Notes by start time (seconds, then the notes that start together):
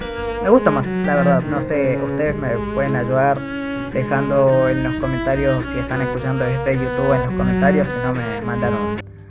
0.00 A#3
0.55 G#3
0.84 F#3
1.12 F3
1.41 D#3
1.69 C#3
2.25 G#3
3.35 C#4
3.92 G#3
4.49 D#4
5.02 E4
5.33 D#4
5.62 C#4
5.92 B3
6.17 A#3
6.74 B3
7.28 F#3
7.85 B3
8.17 A#3
8.42 G#3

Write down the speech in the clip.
me gusta más, la verdad. No sé, ustedes me pueden ayudar dejando en los comentarios si están escuchando este YouTube en los comentarios, si no me mandaron